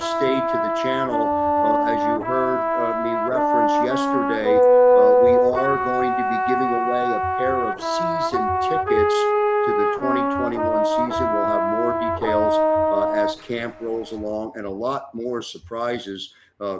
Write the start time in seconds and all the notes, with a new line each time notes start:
0.00 E4
1.09 D4
2.21 E4
3.32 D4
3.87 C#4
4.41 B3
5.55 F#4
7.77 E4
8.32 F#4
8.86 G#4
9.98 C#4
10.56 D#4
11.09 E4
12.25 D#4